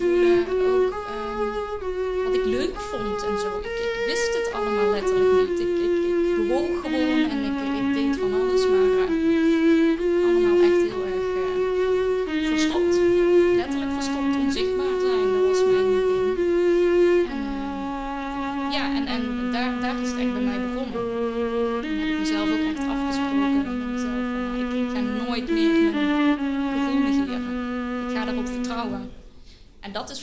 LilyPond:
\new Staff \with { instrumentName = "viola" } { \time 4/4 \tempo 4 = 66 f'8 fis'8 gis'4 fis'4 gis'4 | ais'4 gis'8 fis'8 f'4. dis'8 | cis'4 fis'4 e'4 f'4 | fis'4. dis'8 f'4 cis'4 |
fis'2 f'4 cis'4~ | cis'4 b2 ais4 | dis'4 cis'4 b2 | e'8 d'8 cis'4 b2 | }